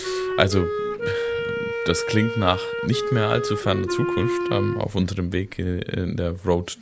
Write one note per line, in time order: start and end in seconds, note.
0.00 0.48 F#4
0.48 0.96 G#4
0.98 2.89 A#4
2.89 3.62 G#4
3.63 3.86 F#4
3.86 4.83 F4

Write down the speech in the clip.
Also das klingt nach nicht mehr allzu ferner Zukunft ähm, auf unserem Weg in der Road